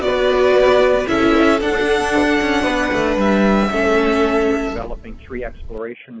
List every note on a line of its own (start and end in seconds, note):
0.00 1.05 B3
0.00 1.06 F#4
0.00 1.09 B4
0.00 1.06 D5
1.06 1.60 C#4
1.06 1.59 E4
1.06 2.63 A4
1.06 1.60 E5
1.60 2.39 D4
1.60 3.71 D4
1.60 3.19 F#5
2.40 2.63 C#4
2.63 2.90 B3
2.63 3.68 B4
2.92 3.16 A3
3.16 3.69 G3
3.16 4.78 E5
3.70 4.76 A3
3.70 4.77 C#4
3.70 4.76 A4